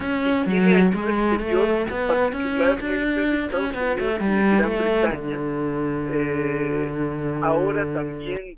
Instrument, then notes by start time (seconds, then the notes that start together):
cello
0.00 C#4
0.45 F#3
0.94 G#3
1.39 A3
1.90 B3
2.32 C#4
2.79 D4
3.52 C#4
3.74 B3
3.99 A3
4.19 G3
4.63 A3
5.11 D3